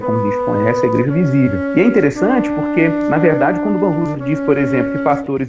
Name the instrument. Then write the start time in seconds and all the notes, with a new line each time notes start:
bassoon
0.00 B3
1.08 C#4
2.14 D4
4.18 C#4